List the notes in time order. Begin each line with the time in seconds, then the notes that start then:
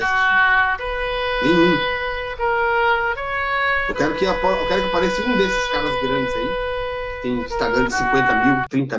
0.00 F#4
0.78 B4
2.38 A#4
3.16 C#5
3.94 B4
7.50 A#4
7.90 F#4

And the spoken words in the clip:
esse assunto. Nenhum. Eu quero que, eu quero que apareça um desses caras grandes aí, tem Instagram de 50 mil, 30